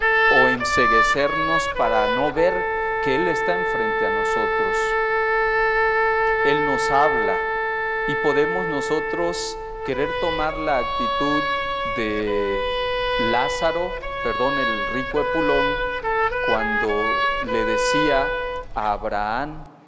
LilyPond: \new Staff \with { instrumentName = "oboe" } { \time 4/4 \tempo 4 = 103 a'4 d''4 cis''4 b'4 | a'1~ | a'1~ | a'1~ |
a'4 b'4 cis''2~ | cis''4 b'2. | cis''2 b'4. a'8 | b'8 gis'8 cis''4 b'2 | }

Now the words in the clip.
o enseguecernos para no ver que Él está enfrente a nosotros. Él nos habla, y podemos nosotros querer tomar la actitud de Lázaro, perdón, el rico Epulón, cuando le decía a Abraham,